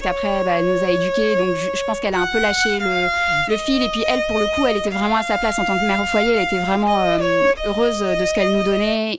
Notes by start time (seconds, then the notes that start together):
0.00 C#5
2.11 F#5
2.79 F5
3.48 D#5
4.91 F5
6.87 D#5
7.20 C#5
7.57 D#5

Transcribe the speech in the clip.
qu'après, bah, elle nous a éduqués. Donc, je, pense qu'elle a un peu lâché le, mmh. le, fil. Et puis, elle, pour le coup, elle était vraiment à sa place en tant que mère au foyer. Elle était vraiment euh, heureuse de ce qu'elle nous donnait.